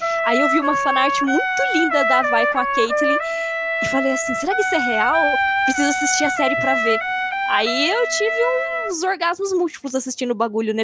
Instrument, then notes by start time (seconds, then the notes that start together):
trumpet
0.00 E5
0.62 C#5
1.26 F#5
1.90 E5
2.22 D5
2.54 C#5
2.89 D5
3.19 E5
4.49 F#5
5.13 G5
5.74 F#5
6.37 E5
7.01 F#5
7.31 G5
7.65 E5